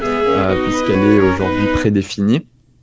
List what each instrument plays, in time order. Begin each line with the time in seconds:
0.00 tuba G#3, viola B3, violin G#4, oboe E5
0.24 tuba A#3, viola C#4
0.46 tuba B3, viola D#4, violin F#4, oboe D#5
0.72 violin B4
0.83 viola E4
0.93 viola F#4, tuba F#4, oboe C#5
1.16 tuba F#3, viola C#4, violin A#4
1.38 tuba B3, viola D#4, oboe B4, violin B4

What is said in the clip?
euh, puisqu'elle est aujourd'hui prédéfinie.